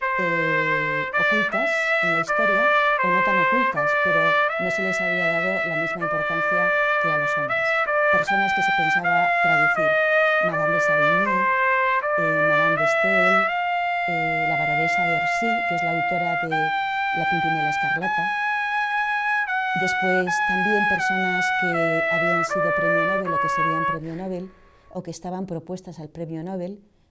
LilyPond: \new Staff \with { instrumentName = "trumpet" } { \time 4/4 \tempo 4 = 80 c''4. d''8 e''4 d''4 | c''4 d''4 e''2 | d''2 e''8 d''8 g''4 | f''4 dis''4 d''4 c''4 |
d''4 e''4 f''2~ | f''2 g''2 | gis''2 fis''4 gis''4 | fis''4 e''4 d''4 cis''4 | }